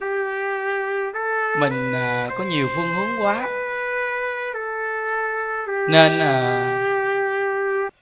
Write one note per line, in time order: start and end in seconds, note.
0.01 1.13 G4
1.13 1.70 A4
1.70 2.26 B4
2.28 3.41 C5
3.41 4.54 B4
4.54 5.67 A4
5.67 7.89 G4